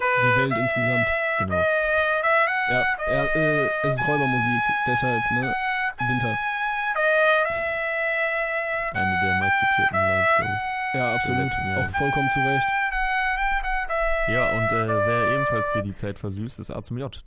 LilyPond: \new Staff \with { instrumentName = "trumpet" } { \time 4/4 \tempo 4 = 121 b'4 e''2 dis''4~ | dis''8 e''8 fis''4 dis''2 | gis''2. fis''4 | gis''2 dis''4 e''4~ |
e''2 fis''4 g''4 | e''4 fis''2. | g''2 fis''4 g''8 fis''8 | e''2 d''2 | }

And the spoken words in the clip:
die Welt insgesamt. Genau. Ja, ja äh, es ist Räubermusik, deshalb, ne? Winter. Eine der meist zitierten Lines, glaube ich. Ja, absolut. Auch vollkommen zu Recht. Ja, und äh, wer ebenfalls dir die Zeit versüßt, ist A zum J.